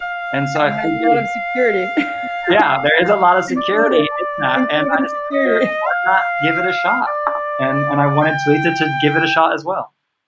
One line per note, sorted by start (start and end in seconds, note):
0.00 3.51 F5
3.55 5.31 D5
5.31 5.86 D#5
5.86 7.03 F5
7.05 8.21 D5
8.21 9.39 G5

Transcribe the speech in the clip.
And so I figured, a lot of security. yeah, there is a lot of security in that, and I just figured, why not give it a shot? And and I wanted Talita to give it a shot as well.